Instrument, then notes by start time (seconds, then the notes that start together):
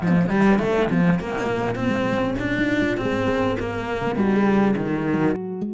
cello
0.01 F3
0.29 G3
0.59 A3
0.90 F3
1.19 A#3
1.75 C4
2.39 D4
2.97 C4
3.59 A#3
4.15 G3
4.76 D#3